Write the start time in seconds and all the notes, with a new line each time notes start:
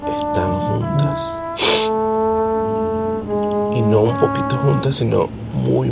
0.00 D4
0.80 E4
1.63 A3
3.24 G#3
4.07 C#4